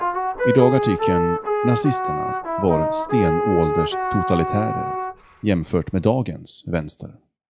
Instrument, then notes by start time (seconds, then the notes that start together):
trombone
0.00 F4
0.14 F#4
0.39 B4
0.58 G#4
0.99 A4
1.45 G#4
1.84 F#4
2.44 E4
2.68 D#4
3.09 G#4
3.91 F#4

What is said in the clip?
Idag artikeln Nazisterna var stenålders totalitärer jämfört med dagens vänster.